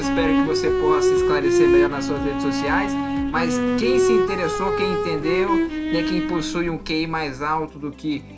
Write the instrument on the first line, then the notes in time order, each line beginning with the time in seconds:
viola
0.00 C#4
0.46 F#4
1.41 F4
1.90 C#4
3.34 B3
3.82 F#4
4.27 G#4
5.23 F#4
5.48 E4
5.69 D#4